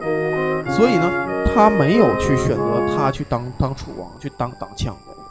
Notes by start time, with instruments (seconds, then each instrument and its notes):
0.00 tuba D#3, trombone A#3, horn F#4, trumpet D#5
0.34 trombone C4
0.63 tuba C#3, trombone C#4, horn F4, trumpet F5
1.24 tuba F#3, horn A#4, trumpet D#5
1.89 tuba G#3, trombone C4, horn G#4
2.22 horn F#4
2.50 tuba C#3, trombone G#3, horn F4, trumpet C#5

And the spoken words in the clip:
所以呢，他没有去选择他去当当楚王，去当挡枪的，